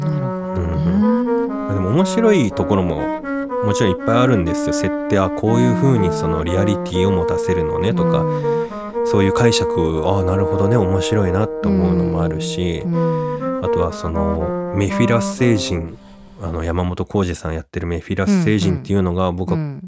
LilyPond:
\new Staff \with { instrumentName = "bassoon" } { \time 4/4 \tempo 4 = 121 fis2 b8 ais8 gis4 | fis4 cis4 dis'8 cis'8 b4 | cis'4 d'2 dis'4 | a4 f4 ais2 |
b4 ais8 gis8 ais2 | dis1~ | dis2 b4 c'8 ais8 | gis8 g8 f4 g4 c4 | }